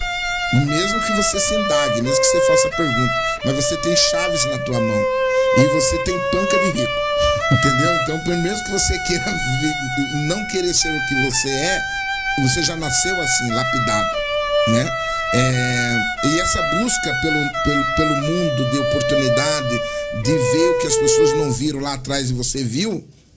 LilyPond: \new Staff \with { instrumentName = "violin" } { \time 4/4 \tempo 4 = 89 f''4 e''4 d''4 c''4 | e''4 d''2 c''4~ | c''4 cis''4 d''4 e''4 | fis''1 |
g''8. a''16 g''2 fis''4 | e''4 d''4 e''4 fis''4 | e''4 fis''4 e''4 d''4~ | d''2 b'4 a'4 | }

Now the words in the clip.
Mesmo que você se indague, mesmo que você faça pergunta, mas você tem chaves na tua mão e você tem panca de rico, entendeu? Então, por mesmo que você queira não querer ser o que você é, você já nasceu assim, lapidado, né? É, e essa busca pelo, pelo, pelo mundo de oportunidade, de ver o que as pessoas não viram lá atrás e você viu,